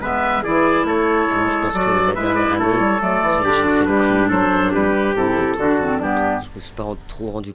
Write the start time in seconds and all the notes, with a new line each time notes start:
0.00 G#3 B3 B4 E5
0.42 E3 E4 G#4 D5
0.84 A3 A4 C#5
1.29 G#3
1.73 F#3 F#4 D5
2.14 G#3 E4 B4 E5
2.34 D5
2.57 A3 A4 C#5
2.79 G3
2.99 F#3 A3 D5
3.21 E3
3.43 D3 D4 G4
3.64 F#4
3.84 G3 G4 B4
4.28 F#3 A4 C5
4.71 G3 G4 B4
5.14 C3 E4 A4
5.57 D3 D4 F#4
5.80 C4
5.99 G2 B3 D4 G4